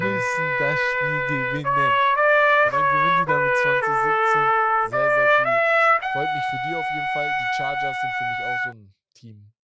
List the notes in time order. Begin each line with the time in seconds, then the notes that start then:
0.00 B4
1.64 C#5
2.15 D5
2.71 C#5
3.27 B4
3.81 A4
4.92 D5
5.44 E5
6.01 F#5